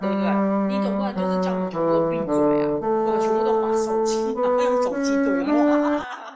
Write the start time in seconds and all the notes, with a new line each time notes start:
0.00 G3
1.15 F#3
1.72 E3
2.25 D3
2.80 A3
4.34 B3
4.89 C#4
5.45 D4